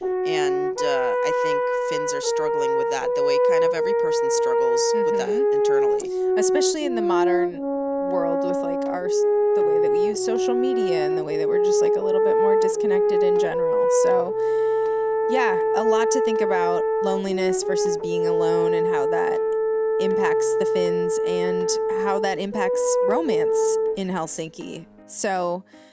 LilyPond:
\new Staff \with { instrumentName = "horn" } { \time 4/4 \tempo 4 = 80 fis'4 b'2 ais'4 | b'4 ais'2 gis'4 | fis'4 f'4 cis'2 | gis'4. fis'4. gis'4 |
a'4 gis'4 b'4 a'4~ | a'2. fis'8 gis'8 | a'1~ | a'2 b'4 a'4 | }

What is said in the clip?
And uh, I think Finns are struggling with that the way kind of every person struggles with that internally. especially in the modern world with like our the way that we use social media and the way that we're just like a little bit more disconnected in general. So yeah a lot to think about loneliness versus being alone and how that impacts the finns and how that impacts romance in helsinki. So